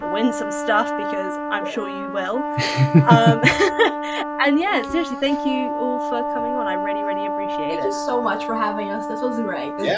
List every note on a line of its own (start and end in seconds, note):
0.00 1.74 D4
1.74 2.31 C#4
2.31 4.64 D4
4.69 5.25 C#4
5.25 9.91 D4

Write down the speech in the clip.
win some stuff because I'm sure you will. um, and yeah, seriously, thank you all for coming on. I really, really appreciate Thank it. Thank you so much for having us. This was great. This was